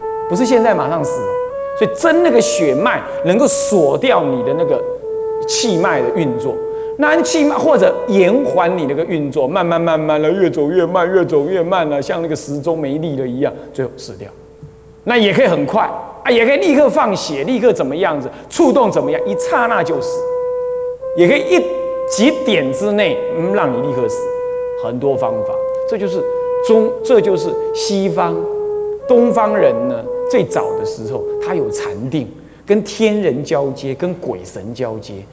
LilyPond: \new Staff \with { instrumentName = "horn" } { \time 4/4 \tempo 4 = 60 a'4 b'8 cis''8 d''4 cis''4 | b'4 a'2 b'4~ | b'4 a'2.~ | a'1~ |
a'2. b'4~ | b'4 c''2 b'4~ | b'4 c''4 b'4 a'4 | gis'4 cis''4 b'8 a'8 gis'4 | }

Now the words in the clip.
不是现在马上死哦，所以针那个血脉能够锁掉你的那个气脉的运作。”那气脉或者延缓你那个运作，慢慢慢慢的越走越慢，越走越慢了，像那个时钟没力了一样，最后死掉。那也可以很快啊，也可以立刻放血，立刻怎么样子，触动怎么样，一刹那就死。也可以一几点之内，嗯，让你立刻死。很多方法，这就是中，这就是西方，东方人呢最早的时候，他有禅定。跟天人交接，跟鬼神交接，